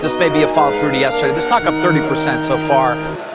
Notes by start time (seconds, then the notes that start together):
0.00 B3 D#4 F#4 D#5
0.32 A#3
0.53 G#3 B4 F5
1.06 A#3 D4 A#4
1.33 F#5
1.58 D#3 D#4
2.08 G5